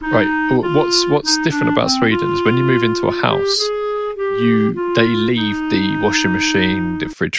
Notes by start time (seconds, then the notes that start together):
0.01 D#4
0.60 F4
1.22 D#4
1.49 D4
1.80 C4
2.09 F4
3.27 G4
3.56 G#4
4.16 G4
4.73 F4
5.33 D#4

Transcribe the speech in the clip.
right? What's what's different about Sweden is when you move into a house, you they leave the washing machine, the fridge